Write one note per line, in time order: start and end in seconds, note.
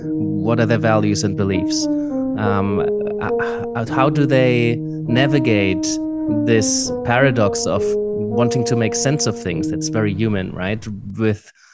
0.00 1.49 D#3
1.52 1.81 D#4
1.81 2.09 D4
2.09 2.39 C4
2.42 2.67 A#3
2.67 3.25 G#3
3.25 3.85 A#3
3.87 5.05 D#3
5.08 6.26 D#4
6.26 6.55 D4
6.55 6.85 C4
6.86 7.15 B3
7.15 7.42 C4
7.42 7.72 A#3
7.73 8.30 G#3
8.30 9.49 A#3
9.50 10.09 D#3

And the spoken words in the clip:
What are their values and beliefs? Um, uh, how do they navigate this paradox of wanting to make sense of things that's very human right? With